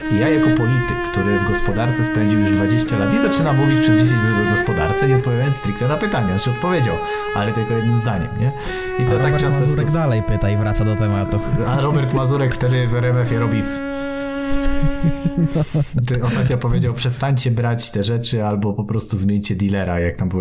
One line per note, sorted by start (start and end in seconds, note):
0.00 0.57 D#4
0.57 1.72 F4
1.72 2.87 D#4
2.87 3.45 C#4
3.49 4.06 D#4
4.07 4.64 F4
4.64 5.19 G4
5.19 8.65 G#4
8.67 9.80 F#4
9.80 13.25 E4
13.25 15.56 C#4